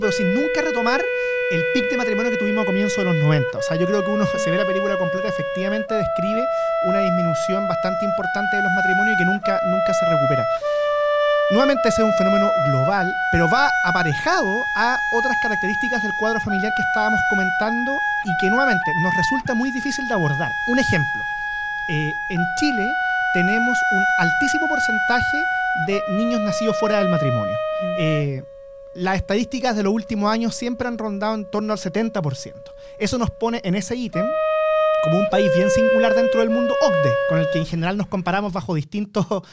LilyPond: \new Staff \with { instrumentName = "clarinet" } { \time 4/4 \tempo 4 = 51 b'2. cis''4~ | cis''4 e''2 fis''4 | e''4 d''4 e''4 fis''4 | gis''2 fis''4 gis''8 fis''8 |
a''8 gis''2~ gis''8 fis''4~ | fis''2 dis''2 | cis''1~ | cis''4 dis''4 c''4 cis''4 | }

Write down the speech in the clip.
pero sin nunca retomar el pic de matrimonio que tuvimos a comienzo de los 90. O sea, yo creo que uno se ve la película completa, efectivamente describe una disminución bastante importante de los matrimonios y que nunca, nunca se recupera. Nuevamente ese es un fenómeno global, pero va aparejado a otras características del cuadro familiar que estábamos comentando y que nuevamente nos resulta muy difícil de abordar. Un ejemplo. Eh, en Chile tenemos un altísimo porcentaje de niños nacidos fuera del matrimonio. Mm. Eh, las estadísticas de los últimos años siempre han rondado en torno al 70%. Eso nos pone en ese ítem como un país bien singular dentro del mundo OCDE, con el que en general nos comparamos bajo distintos